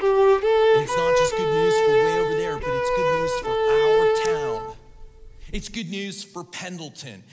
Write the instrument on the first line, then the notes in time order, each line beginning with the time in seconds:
violin
0.00 G4
0.41 A4
0.88 B4
1.30 A4
2.62 B4
3.43 A4